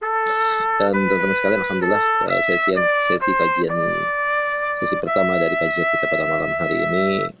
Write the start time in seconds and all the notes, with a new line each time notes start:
0.01 A4
0.92 B4
1.81 A4
2.28 E5
2.74 D5
3.21 C5
3.69 D5
5.06 E5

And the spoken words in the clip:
Dan teman-teman sekalian, alhamdulillah sesi sesi kajian sesi pertama dari kajian kita pada malam hari ini